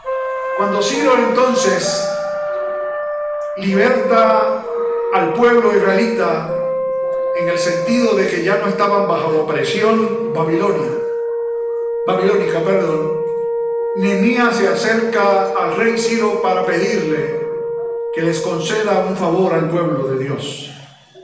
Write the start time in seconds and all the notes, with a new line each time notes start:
0.04 C5
0.92 A#4
1.34 C5
1.82 D5
3.69 C5
4.62 A#4
6.44 C5
8.31 A#4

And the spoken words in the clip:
Cuando Ciro entonces liberta al pueblo israelita en el sentido de que ya no estaban bajo la opresión babilonia, babilónica, perdón, Nehemías se acerca al rey Ciro para pedirle que les conceda un favor al pueblo de Dios.